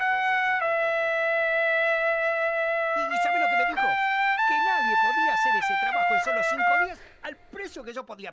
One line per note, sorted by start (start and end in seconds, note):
0.00 0.61 F#5
0.61 3.10 E5
3.10 3.72 F5
3.76 4.37 G5
4.37 5.61 A5
5.61 5.92 G5
5.92 6.23 F5
6.25 6.57 E5
6.57 6.89 F5